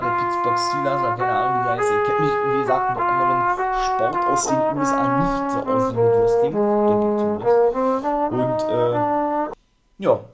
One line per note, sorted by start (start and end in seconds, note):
0.01 1.19 F4
1.19 1.77 F#4
1.77 2.67 G#4
2.67 2.96 F#4
2.98 3.57 F4
3.57 4.13 F#4
4.13 4.43 F4
4.47 4.75 D#4
4.75 5.64 C#4
5.64 5.93 C4
5.93 6.51 A#3
6.51 7.40 G#3
7.43 7.72 A#3
7.72 8.02 C4
8.02 8.30 D4
8.30 8.90 D#4
8.91 9.50 D4